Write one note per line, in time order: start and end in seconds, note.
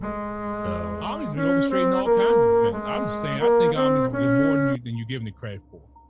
0.02 1.35 G#3
1.35 1.70 C#4
1.70 2.04 C4
2.05 2.71 A#3
2.71 3.39 G#3
3.39 3.73 A#3
3.75 4.09 C4
4.12 4.75 C#4